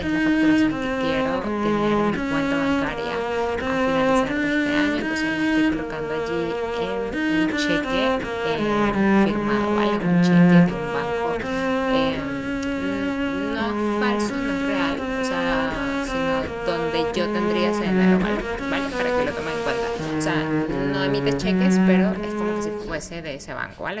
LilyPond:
\new Staff \with { instrumentName = "cello" } { \time 4/4 \tempo 4 = 84 dis'4 c'4 gis4 cis'4 | ais4 c'4 d'4 dis'4 | ais2 dis'8 d'8 c'8 ais8 | gis8 g8 gis4 f4 ais4 |
c'4 cis'2 gis4 | cis'4 c'4 cis'8 c'8 ais4 | gis4 fis8 gis16 ais16 cis'8 b8 ais4 | dis4 cis4 fis4 gis4 | }